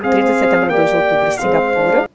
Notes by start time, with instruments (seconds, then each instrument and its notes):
0.00 tuba C4, trombone G#4, horn C5, trumpet F5
0.68 tuba A#3, trombone G4, horn D5, trumpet G5
1.37 tuba G#3, trombone C4, horn C5, trumpet F5
1.73 trombone D4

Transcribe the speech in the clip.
30 de setembro a 2 de outubro, Singapura.